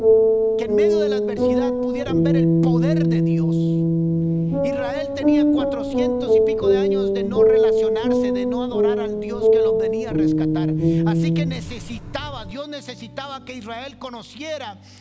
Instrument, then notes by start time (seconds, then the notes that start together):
tuba
0.00 A3
0.66 G#3
1.37 B3
2.09 E3
4.51 C#4
5.22 D4
5.58 C#4
5.93 B3
6.26 A3
6.62 G3
7.34 A3
8.03 B3
8.71 G#3
9.40 A3
10.10 D#3
10.79 E3